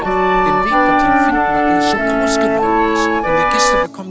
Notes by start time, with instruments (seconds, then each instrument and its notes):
0.00 bassoon F#3, clarinet F#4, oboe D5, flute A5
0.69 bassoon B3, clarinet D4, flute G5
1.00 bassoon C#4
1.30 bassoon D4, oboe A4, flute F#5
1.96 bassoon A3, clarinet C#4, flute E5
2.58 clarinet E4, oboe C#5, flute A5
2.93 flute G#5
3.22 bassoon B3, clarinet B4, oboe D5